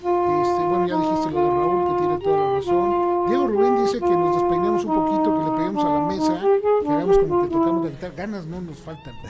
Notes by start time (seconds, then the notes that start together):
0.00 F4
0.88 D#4
1.31 F4
2.19 G4
2.62 F4
3.50 G4
3.96 F4
4.83 D#4
5.71 D4
6.15 D#4
6.39 G4
6.60 G#4
6.82 D4
7.04 G4
7.25 F4
7.47 E4